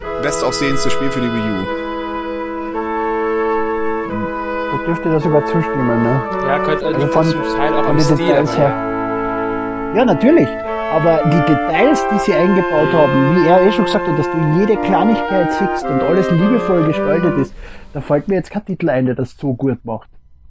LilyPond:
<<
  \new Staff \with { instrumentName = "flute" } { \time 4/4 \tempo 4 = 110 e''2. b'4~ | b'4 cis''2~ cis''8 b'8~ | b'4. cis''2 d''8~ | d''8 b'4 cis''4 b'4 a'8~ |
a'2~ a'8 e''4.~ | e''8 f''4 g''4 a''4.~ | a''2. f''4 | g''4 f''8 dis''8 d''2 | }
  \new Staff \with { instrumentName = "oboe" } { \time 4/4 b'1~ | b'4 a'2~ a'8 b'8~ | b'4. a'2~ a'8~ | a'8 b'4. a'4 gis'8 e'8~ |
e'2~ e'8 a'4 cis''8~ | cis''8 d''4 c''2~ c''8~ | c''2. ais'4~ | ais'4 c''2 b'4 | }
  \new Staff \with { instrumentName = "clarinet" } { \time 4/4 gis'2. e'4~ | e'1~ | e'2.~ e'8 fis'8~ | fis'8 e'2~ e'8 d'8 cis'8~ |
cis'2.~ cis'8 a'8~ | a'4. g'4 f'4.~ | f'1 | dis'8 f'8 g'4 gis'4 g'8 f'8 | }
  \new Staff \with { instrumentName = "bassoon" } { \time 4/4 e2. gis4~ | gis4 a2~ a8 gis8~ | gis4. a4 gis4 fis8~ | fis8 gis4 a4 e4 a,8~ |
a,2.~ a,8 a8~ | a8 d'4 e'4 f'4 f8~ | f2 f'4 d'4 | dis'4 c'4 f4 g4 | }
>>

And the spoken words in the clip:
bestaussehendste Spiel für die Wii U. Da dürfte ihr da sogar zustimmen, ne? Ja, könnte also von, zum Teil auch am Stil, aber ja. Ja, natürlich. Aber die Details, die sie eingebaut mhm. haben, wie er eh schon gesagt hat, dass du jede Kleinigkeit siehst und alles liebevoll gestaltet ist, da fällt mir jetzt kein Titel ein, der das so gut macht.